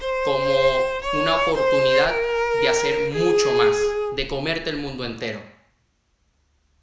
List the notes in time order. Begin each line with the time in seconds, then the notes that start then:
0.00 C5
1.02 C#5
1.55 C5
2.07 A#4
3.12 G#4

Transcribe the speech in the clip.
como una oportunidad de hacer mucho más, de comerte el mundo entero.